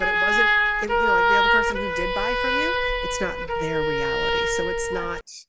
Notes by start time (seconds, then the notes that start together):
0.00 G#4
0.89 A#4
1.74 B4
3.48 A#4